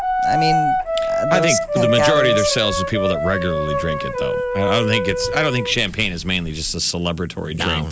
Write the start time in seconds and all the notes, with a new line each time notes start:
0.00 F#5
0.84 E5
1.67 D5
2.48 C#5
2.93 D5
3.12 E5
3.31 C#5
4.12 B4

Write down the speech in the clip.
I mean, uh, I think the of majority of their sales is people that regularly drink it, though. I I don't think it's. I don't think champagne is mainly just a celebratory drink.